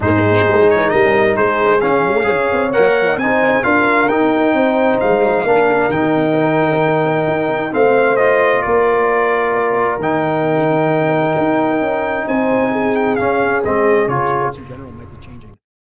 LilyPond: <<
  \new Staff \with { instrumentName = "trumpet" } { \time 4/4 \tempo 4 = 132 c''4. cis''8 dis''4 c''4 | f''2 fis''4 gis''4 | f''4 g''2 f''4~ | f''4 g''2.~ |
g''4 f''4 dis''4 d''4~ | d''2 g''2~ | g''2. gis''4~ | gis''8 g''8 f''4 dis''4 cis''4 | }
  \new Staff \with { instrumentName = "horn" } { \time 4/4 gis'2 ais'4 gis'4~ | gis'4 cis''2 c''4 | ais'2 c''2 | ais'1~ |
ais'4 c''2 ais'4~ | ais'1~ | ais'2. c''4 | gis'1 | }
  \new Staff \with { instrumentName = "trombone" } { \time 4/4 dis'1 | cis'4 gis'4 ais'4 dis'4 | f'4 dis'2. | d'4 dis'2.~ |
dis'4 c'4 f'2~ | f'2 dis'2~ | dis'1~ | dis'4 cis'4 c'4 f'4 | }
  \new Staff \with { instrumentName = "tuba" } { \time 4/4 gis,4 gis4 g4 gis4 | cis'4. c'8 ais4 c'4 | d'4 dis'4 c'4 gis4 | ais4 dis2. |
dis'4 a2 ais4~ | ais2 dis2~ | dis4 dis'4 cis'4 c'4~ | c'4 cis'4 gis4 cis4 | }
>>